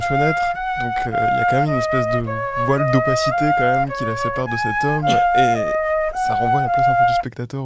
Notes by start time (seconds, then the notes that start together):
0.00 F5
0.54 F#5
1.10 F5
1.66 D#5
2.26 C#5
2.77 D#5
3.31 F5
3.88 C#5
4.44 G#5
5.01 F5
5.54 D#5
6.12 F#5
6.66 F5